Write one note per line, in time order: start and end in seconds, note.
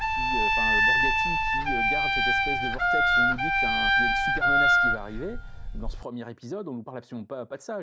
0.00 1.65 A5
1.65 2.76 G5
2.78 3.34 F5
3.37 4.40 G5
4.40 4.96 F5